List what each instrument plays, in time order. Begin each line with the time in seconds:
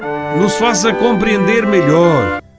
0.00 cello D3, trombone D4, horn A4, trumpet F#5
0.44 cello D4
0.80 cello B3, horn G4, trumpet G5
1.19 cello G3, trombone G4, horn B4
1.60 cello C4, horn C5, trumpet E5
1.98 cello D4, trombone F4, horn B4, trumpet F5